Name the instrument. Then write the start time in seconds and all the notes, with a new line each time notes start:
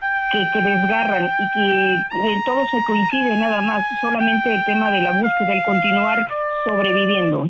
trumpet
0.00 G5
2.10 A#5
3.11 G#5
4.19 G5
5.23 F5
6.29 D5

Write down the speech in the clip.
que, que desgarran y que en todo se coincide nada más, solamente el tema de la búsqueda, el continuar sobreviviendo.